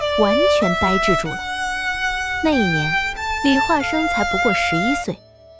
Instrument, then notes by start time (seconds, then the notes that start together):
violin
0.00 D5
0.61 E5
1.25 F#5
2.51 G5
3.16 A5
3.79 F5